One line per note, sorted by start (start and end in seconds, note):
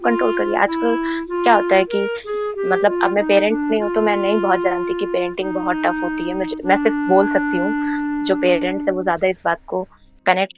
0.00 0.63 F4
0.64 1.26 E4
1.26 1.87 F4
1.87 2.18 A#4
2.24 2.55 G#4
2.55 2.86 G4
2.86 3.16 F4
3.16 3.47 D#4
3.47 3.78 D4
3.78 5.36 F4
5.38 6.61 D#4
6.61 9.13 D4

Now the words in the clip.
कंट्रोल करिए। आजकल क्या होता है कि मतलब अब मैं पेरेंट नहीं हूँ तो मैं नहीं बहुत जानती कि पेरेंटिंग बहुत टफ होती है। मुझे मैं सिर्फ़ बोल सकती हूँ जो पेरेंट्स है वो ज़्यादा इस बात को कनेक्ट